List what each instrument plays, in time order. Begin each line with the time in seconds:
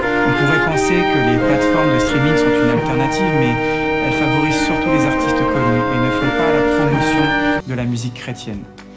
0.00 double bass D4, cello F4, flute A#4, oboe F5
0.34 flute G#4
0.69 double bass D#4, cello D#4, flute G4, oboe G5
1.37 double bass G#3, flute C5, oboe F5
2.08 double bass A#3, cello D4, flute A#4
2.75 double bass D#3, cello D#4, oboe G5
4.17 double bass D#4
4.50 double bass D4
4.83 double bass C4, flute C5
5.19 double bass A#3
5.52 double bass G#3, oboe F5
6.21 double bass A#3, cello D4, flute A#4
6.91 double bass D#3, cello D#4, oboe G5
7.26 cello D4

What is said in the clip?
On pourrait penser que les plateformes de streaming sont une alternative, mais elles favorisent surtout les artistes connus et ne font pas la promotion de la musique chrétienne.